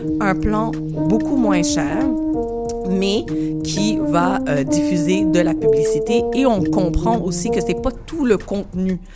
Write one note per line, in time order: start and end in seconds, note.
0.00 0.93 D#3
0.96 1.42 D#4
1.42 1.88 D4
1.89 2.33 D#4
2.33 3.26 A#3
3.26 3.73 D#3
3.76 3.99 D#4
3.99 4.18 D4
4.18 4.65 C4
4.67 5.10 D4
5.10 5.57 D#4
5.61 6.07 A3
6.07 6.53 A#3
6.57 7.00 D#3
7.00 7.45 F3
7.45 7.91 A#3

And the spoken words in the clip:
un plan beaucoup moins cher mais qui va euh, diffuser de la publicité et on comprend aussi que c'est pas tout le contenu